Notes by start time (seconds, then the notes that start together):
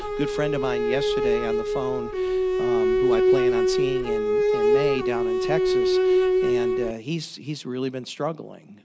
0.00 G#4
2.13 F#4
4.03 G#4
4.98 F#4